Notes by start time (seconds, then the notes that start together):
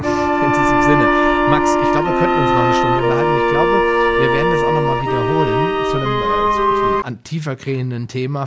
0.00 D4 F4 D5 A5
1.04 A#5
2.03 C4 D#5 A5
2.99 A#3 D5 A#5
5.05 D#4 G4 D#5
6.00 G#3 G#4 C6
6.54 G4